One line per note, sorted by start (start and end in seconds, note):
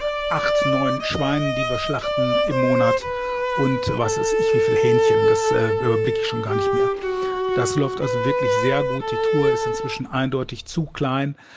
0.00 1.00 D5
1.00 2.00 D#5
2.02 2.50 D5
2.50 3.00 C5
3.00 4.00 B4
4.00 6.47 A4
6.47 6.97 G4
7.02 8.01 F#4
8.01 9.00 B4
9.00 10.00 A4